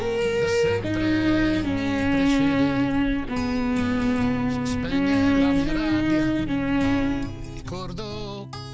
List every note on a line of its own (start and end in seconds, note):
0.00 0.81 A#4
0.83 1.63 D#4
1.63 3.25 C#4
3.28 4.89 B3
4.89 5.66 C#4
5.66 6.47 D#4
6.47 7.28 C#4